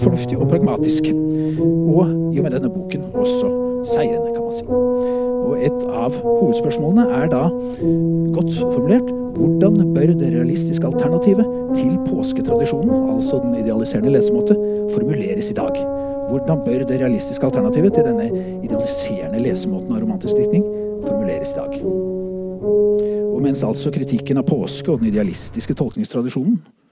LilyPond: \new Staff \with { instrumentName = "tuba" } { \time 4/4 \tempo 4 = 77 b,8 cis8 dis4 e4 fis4 | b4 ais4 b2 | ais4 b4 e4 b4 | e2 b4 c'4 |
ais8 c'8 cis'4 gis2 | cis'2~ cis'8 b8 ais8 fis8 | cis'4 fis4 gis4 cis'4 | fis4 gis4 cis2 | }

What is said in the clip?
fornuftig og pragmatisk. Og i og med denne boken også seirende, kan man si. Og Et av hovedspørsmålene er da godt formulert. Hvordan bør det realistiske alternativet til påsketradisjonen, altså den idealiserende lesemåte, formuleres i dag? Hvordan bør det realistiske alternativet til denne idealiserende lesemåten av romantisk diktning formuleres i dag? Og mens altså kritikken av påske og den idealistiske tolkningstradisjonen